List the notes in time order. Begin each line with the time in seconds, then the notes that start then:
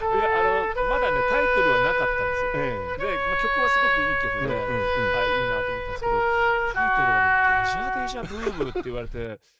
0.00 A4
0.75 B4
2.98 C#5
4.48 B4
6.01 A#4
6.74 F#4